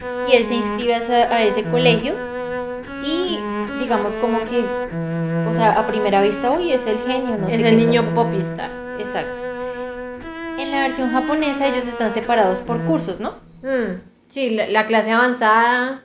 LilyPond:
\new Staff \with { instrumentName = "cello" } { \time 4/4 \tempo 4 = 147 b4 gis4 ais4 b4 | e4 b2 cis'4 | gis4 cis'8 b8 a4 b4 | e2 b4 cis'4 |
b2 e2~ | e4 b2.~ | b4 e'2 dis'4 | cis'8 b8 ais4 b4 e4 | }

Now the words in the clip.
y él se inscribe a, a ese colegio y digamos como que, o sea, a primera vista, uy, es el genio, no sé es qué el niño tanto. popistar. Exacto. En la versión japonesa ellos están separados por cursos, ¿no? Mm, sí, la, la clase avanzada.